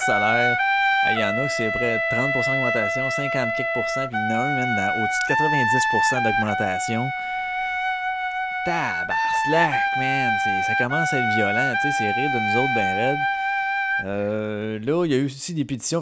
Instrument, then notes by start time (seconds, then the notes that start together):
trumpet
0.00 F#5
0.58 G5
1.16 E5
4.12 F#5
5.29 A5
6.15 G5
6.47 F#5
9.09 A5
9.70 G5
10.89 F#5
11.73 G5